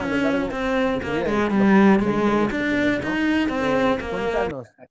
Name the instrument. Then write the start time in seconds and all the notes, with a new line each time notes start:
cello
0.00 C#4
0.50 C4
1.02 A#3
1.26 G#3
1.50 G3
1.99 G#3
2.50 D4
3.02 D#4
3.48 C4
4.00 A#3